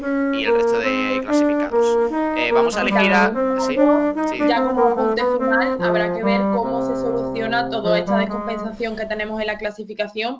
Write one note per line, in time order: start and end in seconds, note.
0.00 0.41 C#4
0.45 0.82 A#3
0.82 1.23 C4
1.27 1.68 D4
1.71 2.09 A#3
2.09 2.49 D#4
2.49 2.69 A#3
2.71 2.89 G#3
2.89 3.30 G3
3.33 3.75 C4
3.75 4.15 D4
4.15 4.35 D#4
4.38 4.54 D4
4.54 4.75 C4
4.76 4.95 A#3
4.95 5.16 A3
5.18 5.38 B3
5.39 5.78 C4
5.78 6.19 F3
6.21 6.61 G3
6.61 7.83 C3
7.83 8.03 F3
8.06 8.26 G3
8.27 8.68 G#3